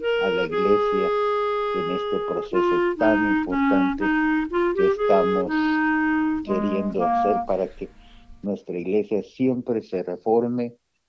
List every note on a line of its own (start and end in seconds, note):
0.00 0.49 A#4
0.49 2.47 G#4
2.51 2.96 F4
2.96 3.45 D#4
3.47 3.96 C#4
3.97 4.46 D#4
4.50 4.74 F4
4.74 4.95 G4
4.95 5.45 G#4
5.45 6.43 D#4
6.43 6.93 G#3
6.96 7.46 A#3